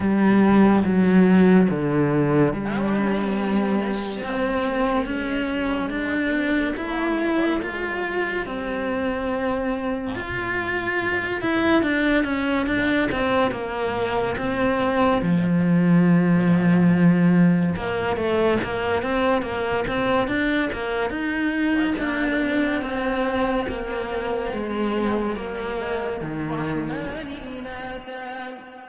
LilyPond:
\new Staff \with { instrumentName = "cello" } { \time 4/4 \tempo 4 = 71 g4 fis4 d4 g4~ | g4 c'4 cis'4 d'4 | e'4 f'4 c'2 | f'4. e'8 d'8 cis'8 d'8 c'8 |
ais4 c'4 f2~ | f4 ais8 a8 ais8 c'8 ais8 c'8 | d'8 ais8 dis'4 d'4 c'4 | ais4 gis4 ais4 dis4 | }